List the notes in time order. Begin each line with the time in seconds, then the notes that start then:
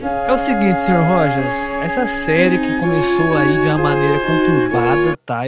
0.00 C#4 G#4 F5
1.43 C#5
1.85 G#5
2.34 C4 D#4
2.81 C#4 F4 C#5
3.29 D#4 F#4
3.74 F4 G#4 C5
4.23 D#4 F#4
4.69 A#3 F4 C#5